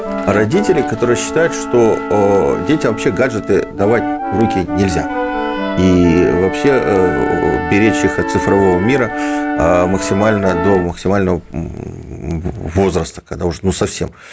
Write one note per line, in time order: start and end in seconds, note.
0.00 0.25 G3
0.00 0.47 C#4
0.00 5.08 A4
0.00 0.47 E5
0.25 0.47 F#3
0.47 0.71 E3
0.47 0.92 D4
0.47 0.91 F#5
0.71 0.93 D3
0.91 3.75 A3
0.91 3.73 C#4
0.91 3.73 E5
3.73 4.19 D4
3.73 4.18 F#5
4.18 4.65 C#4
4.18 4.64 E4
4.18 4.63 G5
4.65 4.87 D4
4.65 6.00 D4
4.65 5.57 F#5
4.87 5.09 C#4
5.08 5.31 B3
5.08 5.98 B4
5.31 5.54 A3
5.55 6.00 G3
5.55 6.44 E5
6.00 6.42 A3
6.00 6.45 C#4
6.00 9.96 A4
6.42 7.77 D3
6.42 8.14 D4
6.42 8.13 F#5
7.82 8.16 D4
8.13 9.06 C#4
8.13 8.37 E4
8.13 8.81 A5
8.37 8.60 D4
8.60 9.04 E4
8.81 9.04 G5
9.04 10.39 D4
9.04 9.97 D4
9.04 9.95 F#5
9.95 10.41 G#3
9.95 10.41 B4
9.95 10.86 E5
10.40 10.86 A3
10.40 10.85 C#4
10.40 10.88 A4